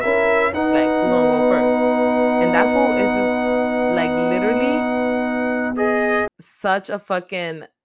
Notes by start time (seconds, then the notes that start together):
0.00 C#4 E4 A#4 E5
0.53 D#4 B4 F#5
1.04 B3
5.76 G#4 D#5